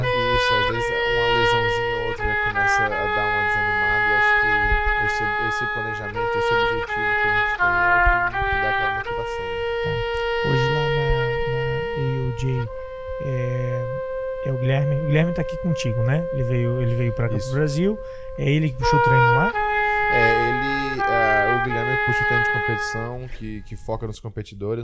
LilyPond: \new Staff \with { instrumentName = "oboe" } { \time 4/4 \tempo 4 = 83 b'4 ais'2 gis'8 g'8 | gis'1~ | gis'8 ais'4 gis'4 f'4 g'8~ | g'8 ais'2.~ ais'8~ |
ais'4. c''2~ c''8~ | c''1~ | c''2 ais'4 gis'4~ | gis'4 g'4 gis'2 | }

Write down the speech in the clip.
acorda isso, às vezes uma lesãozinha ou outra já começa a dar uma desanimada e acho que esse, esse planejamento, esse objetivo que a gente tem é o que, que dá aquela motivação, né? Hoje lá na, na AOJ é, é o Guilherme. O Guilherme tá aqui contigo, né? Ele veio, ele veio para cá pro. Brasil. É ele que puxou o treino lá? É, ele, ah, o Guilherme puxa o treino de competição, que, que foca nos competidores,